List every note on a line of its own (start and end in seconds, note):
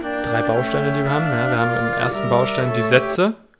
0.00 0.53 A#3
0.00 0.53 D4
0.00 0.53 D5
0.00 1.07 G5
0.53 1.06 A3
0.53 1.06 C#4
0.53 1.59 E5
1.06 1.56 D4
1.06 1.58 D4
1.06 2.12 F5
1.56 2.09 A#3
1.56 2.11 F4
1.56 2.65 D5
2.11 2.63 G3
2.11 2.65 A#4
2.11 3.16 E5
2.65 3.16 A3
2.65 2.90 A4
2.65 3.16 C#5
2.90 3.16 G4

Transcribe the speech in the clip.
drei Bausteine, die wir haben. Ja, wir haben im ersten Baustein die Sätze.